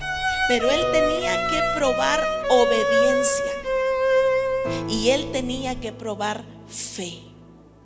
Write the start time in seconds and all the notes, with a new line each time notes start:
0.00 F#5
0.59 D#5
1.21 E5
1.83 D#5
2.43 C#5
3.63 C5